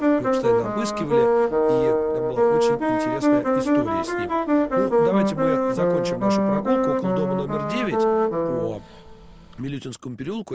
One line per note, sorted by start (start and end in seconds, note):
0.00 0.21 D4
0.23 0.42 C4
0.42 0.62 A#3
0.62 1.05 G#3
1.09 1.49 A#3
1.49 2.34 D#3
2.35 2.77 A#3
2.79 3.21 D#4
3.21 3.42 D4
3.43 3.64 C4
3.64 3.85 D4
3.85 4.06 E4
4.06 4.27 F4
4.28 4.46 E4
4.46 4.68 D4
4.70 4.89 C4
4.89 5.11 A#3
5.11 5.32 G3
5.36 5.75 C4
5.75 6.18 F3
6.20 6.62 G3
6.64 7.02 C4
7.02 7.44 F#3
7.47 7.90 G#3
7.90 8.29 A3
8.29 8.72 E3